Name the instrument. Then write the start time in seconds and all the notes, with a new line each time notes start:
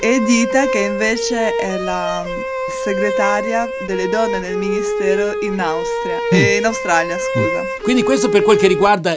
violin
0.00 C5
1.14 A#4
1.69 D#5
2.24 C5
3.88 A#4
4.47 G#4
5.58 A#4
6.68 C5
7.80 G#4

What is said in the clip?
Edita, che invece è la segretaria delle donne nel ministero in Austria, eh, in Australia, scusa. Quindi questo per quel che riguarda